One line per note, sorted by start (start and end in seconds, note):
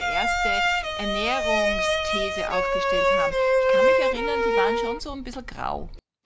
0.00 0.83 F5
0.83 2.49 D#5
2.50 3.31 C#5
3.31 4.14 C5
4.15 4.98 A#4